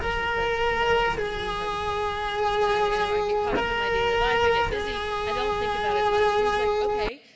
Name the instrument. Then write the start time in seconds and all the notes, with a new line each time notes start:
cello
0.00 A#4
1.17 G#4
3.55 A#4
4.72 G#4